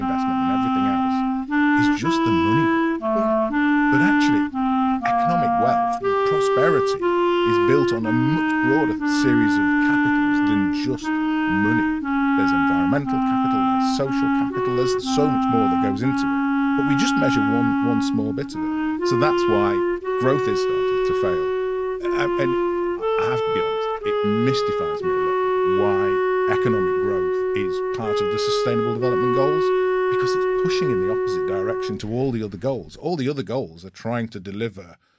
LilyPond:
\new Staff \with { instrumentName = "clarinet" } { \time 4/4 \tempo 4 = 60 c'4. d'8 e'4 a8 d'8~ | d'8 c'8 ais4 g'4 f'4 | dis'4 d'2 dis'4 | cis'4 c'4 cis'8 fis'8 c'4 |
cis'2~ cis'8 dis'8 f'4 | fis'2 f'4 a'4 | gis'4 fis'2. | gis'4 fis'2. | }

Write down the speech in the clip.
investment and everything else, is just the money bit of it. Yeah. But actually, economic wealth, prosperity, is built on a much broader series of capitals than just money. There's environmental capital, there's social capital, there's so much more that goes into it. But we just measure one one small bit of it. So that's why growth is starting to fail and I have to be honest, it mystifies me a little why economic growth is part of the sustainable development goals because it's pushing in the opposite direction to all the other goals. All the other goals are trying to deliver